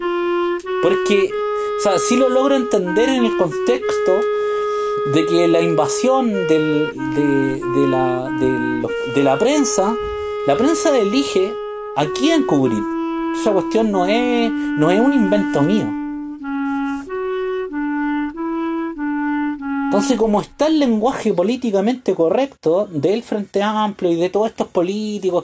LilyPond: \new Staff \with { instrumentName = "clarinet" } { \time 4/4 \tempo 4 = 95 f'4 fis'4 gis'2~ | gis'8 dis'8 f'8 fis'8 gis'2~ | gis'2 ais'4 dis'4 | f'4 dis'4 ais'4 gis'4~ |
gis'2. fis'4 | e'2 d'2~ | d'2 cis'4 fis'4 | d'4 e'4 d'4 cis'4 | }